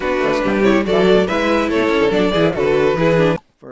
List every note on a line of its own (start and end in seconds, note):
0.00 0.18 B3
0.00 0.63 D4
0.00 0.40 F#4
0.00 0.63 B4
0.18 0.40 A3
0.43 0.85 G3
0.43 0.85 G4
0.63 0.84 E4
0.63 0.84 C#5
0.84 1.28 F#3
0.84 1.26 F#4
0.84 1.27 A4
0.84 1.27 D5
1.27 1.68 G#3
1.27 2.10 E4
1.27 1.69 B4
1.27 1.69 E5
1.68 1.88 A3
1.68 2.31 A4
1.68 2.10 C#5
1.88 2.09 C#4
2.10 2.31 F#3
2.10 2.31 D4
2.10 2.53 D5
2.31 2.55 E3
2.31 2.53 E4
2.31 2.52 G#4
2.53 2.93 D3
2.53 2.96 F#4
2.53 2.97 A4
2.53 3.36 B4
2.93 3.36 E3
2.93 3.17 E4
2.93 3.36 G#4
3.17 3.36 D4